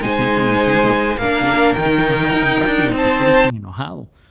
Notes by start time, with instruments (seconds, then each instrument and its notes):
0.00 cello G#3, viola D#4, violin C5 G#5
1.17 cello A#3, viola D4, violin A#4 F5
1.74 cello D#3, viola D#4, violin G5
2.32 cello D#4
2.65 cello D4
2.91 cello C4, violin C5 A5